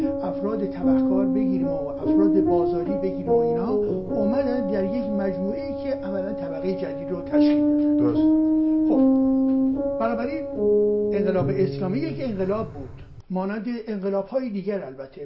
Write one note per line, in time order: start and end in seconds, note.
0.00 0.81 C#4
0.82 1.61 C4
1.61 2.02 C#4
2.05 2.45 D#4
2.45 2.85 F4
2.85 3.25 C#4
3.26 3.66 A#3
3.66 3.87 G#3
3.88 4.08 F#3
4.09 7.30 C#4
7.30 8.11 D4
8.13 8.93 D#4
8.93 9.74 C4
9.75 10.56 C#4
10.56 11.37 G#3
11.40 12.21 C#3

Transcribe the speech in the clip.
افراد تبهکار بگیریم و افراد بازاری بگیریم و اینا اومدن در یک مجموعه که عملا طبقه جدید رو تشکیل دادن. درست. خب بنابراین انقلاب اسلامی یک انقلاب بود. مانند انقلاب های دیگر البته.